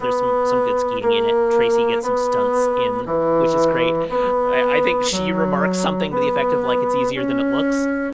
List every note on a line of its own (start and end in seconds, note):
0.00 1.01 B3
1.02 2.02 A#3
2.02 3.04 B3
3.05 4.07 E3
4.09 5.11 B3
5.11 6.10 F#3
6.10 7.12 B3
7.14 8.13 C#4